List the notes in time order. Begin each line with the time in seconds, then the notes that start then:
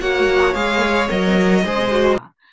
0.00 A#3 F#4 C#5 F#5
0.54 G#3 G#4 F5
1.08 F#3 A#4 D#5
1.64 G#3 G#4 C5
1.91 F#4